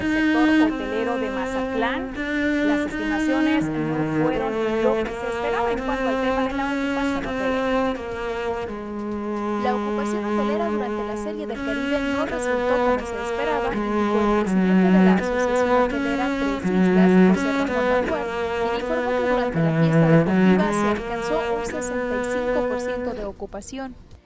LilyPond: \new Staff \with { instrumentName = "cello" } { \time 4/4 \tempo 4 = 83 dis'4 c'2 d'4 | dis'4 dis4 a4 ais4 | c'4 cis'4 c'4 ais4 | gis1 |
cis'4 b4 ais4 gis4 | fis4 b4 cis'4 fis4 | cis'8 b8 ais4 b4 e4 | fis8 gis8 ais4 b2 | }